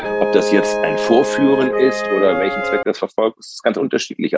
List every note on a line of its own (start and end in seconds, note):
0.00 2.29 G#3
0.00 1.70 D#4
0.00 2.28 C5
0.00 1.72 G#5
1.71 2.83 G#4
1.71 2.28 D#5
2.28 2.83 C#4
2.28 2.59 C#5
2.28 2.83 F5
2.60 2.83 C5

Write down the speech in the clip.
ob das jetzt ein Vorführen ist oder welchen Zweck das verfolgt, ist ganz unterschiedlich.